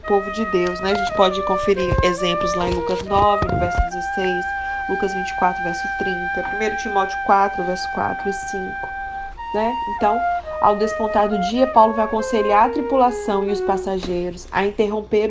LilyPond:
\new Staff \with { instrumentName = "flute" } { \time 4/4 \tempo 4 = 138 dis''2 f''8 dis''8 d''4 | c''4 d''4 ais'4 dis''4 | f''4 g''2.~ | g''1~ |
g''1~ | g''4. ais''4. f''4 | dis''2 f''8 dis''8 cis''4 | c''4 ais'4 gis'4 fis'4 | }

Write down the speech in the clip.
povo de Deus. Né? A gente pode conferir exemplos lá em Lucas 9, no verso 16, Lucas 24, verso 30, 1 Timóteo 4, verso 4 e 5. Né? Então, ao despontar do dia, Paulo vai aconselhar a tripulação e os passageiros a interromper